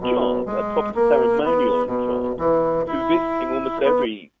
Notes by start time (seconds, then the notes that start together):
0.00 B2
0.45 G#3
0.94 A#3
1.43 B3
1.86 B2
2.38 E3
2.86 E4
3.83 B3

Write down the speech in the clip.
job, a proper ceremonial job, through visiting almost every